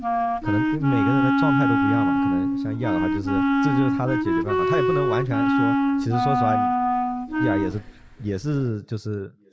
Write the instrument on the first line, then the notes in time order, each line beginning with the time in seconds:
clarinet
0.00 A#3
0.41 D#4
0.78 C#4
2.80 D#4
3.23 C#4
4.03 D#4
4.23 E4
4.45 F#4
5.27 C#4
6.07 B3
7.28 D#4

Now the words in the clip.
可能每个人的状态都不一样嘛。可能像伊尔的话，就是这就是他的解决办法。他也不能完全说，其实说实话，伊尔也是也是就是